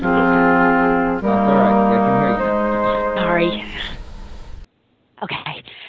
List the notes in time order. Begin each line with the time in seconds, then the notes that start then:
0.00 F3 C4 F4 G#4
1.20 G3 A#3 D#4 A#4
2.38 G#3 C5